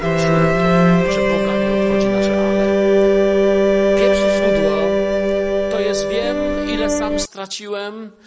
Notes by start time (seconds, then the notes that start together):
0.00 E3 G4 C5 E5
0.53 F3
1.06 G3 D5
2.08 B4
6.22 D4